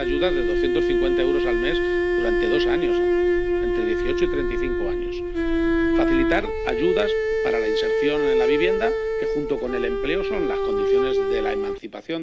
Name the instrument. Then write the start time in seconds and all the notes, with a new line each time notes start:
viola
0.00 F4
5.35 E4
6.43 A4
9.66 G4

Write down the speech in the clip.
ayudas de 250 euros al mes durante dos años, entre 18 y 35 años. Facilitar ayudas para la inserción en la vivienda, que junto con el empleo son las condiciones de la emancipación